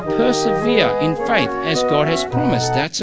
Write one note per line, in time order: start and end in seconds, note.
0.00 0.59 D#3
0.00 0.61 A#3
0.00 0.61 G4
0.00 1.13 D#5
0.59 1.15 G#3
0.59 1.20 B3
0.59 1.44 G#4
1.15 1.72 A#3
1.15 1.73 C#4
1.15 1.73 C#5
1.44 2.29 F#4
1.72 2.28 B3
1.72 2.01 B3
1.72 1.99 D#5
1.99 2.29 C#4
1.99 2.28 E5
2.29 2.84 B2
2.29 2.84 D#4
2.29 2.58 B4
2.29 2.84 F#5
2.59 2.84 A4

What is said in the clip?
persevere in faith as God has promised, that's